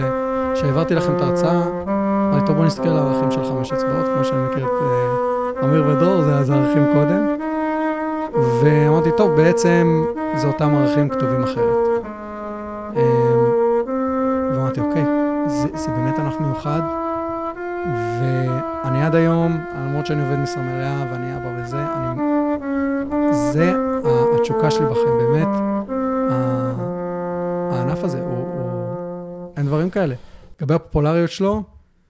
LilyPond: \new Staff \with { instrumentName = "bassoon" } { \time 4/4 \tempo 4 = 65 c'4 f4 g4 c4 | c'4 b4 c'4 d'4 | dis'4 ais2 dis'8 d'8 | c'8 ais8 gis4 ais4 c'4 |
d'4 dis'4 e'4 f'4 | e'4 f'2~ f'8 e'8 | d'8 cis'8 d'8 c'8 ais8 a8 ais8 g8 | c'4 f2. | }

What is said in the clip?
אה, שהעברתי לכם את ההרצאה, אמרתי, טוב, בואו נסתכל על הערכים של חמש אצבעות, כמו שאני מכיר את אה, אמיר ודרור, זה אז הערכים קודם. ואמרתי, טוב, בעצם זה אותם ערכים כתובים אחרת. אמ, ואמרתי, אוקיי, זה, זה באמת ענף מיוחד, ואני עד היום, למרות שאני עובד משרה מלאה ואני אבא וזה, אני... זה התשוקה שלי בחיים, באמת. הענף הזה, הוא, הוא... אין דברים כאלה. לגבי הפופולריות שלו,